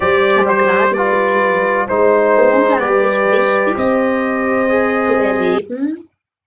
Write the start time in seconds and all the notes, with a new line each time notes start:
0.00 G3 G4 C5 D5
0.47 C5
0.93 F4 B4 D5
1.87 G#3 D#4 C5
2.80 G3 G4 B4 D5
3.75 C4 C5 D#5
4.68 G#4